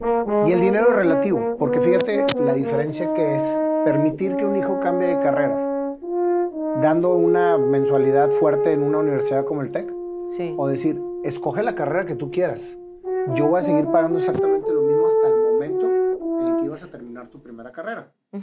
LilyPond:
\new Staff \with { instrumentName = "horn" } { \time 4/4 \tempo 4 = 115 ais8 gis8 ais8 b8 cis'8 ais8 b4 | cis'8 b8 ais8 dis'2~ dis'8 | cis'2.~ cis'8 f'8~ | f'8 dis'4 gis'2~ gis'8~ |
gis'2~ gis'8 f'4.~ | f'1~ | f'4 fis'8 e'8 d'8 e'8 fis'8 g'8 | a'2 fis'4 e'4 | }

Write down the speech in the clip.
y el dinero es relativo, porque fíjate la diferencia que es permitir que un hijo cambie de carreras, dando una mensualidad fuerte en una universidad como el TEC. Sí. O decir, escoge la carrera que tú quieras. Yo voy a seguir pagando exactamente lo mismo hasta el momento en el que ibas a terminar tu primera carrera,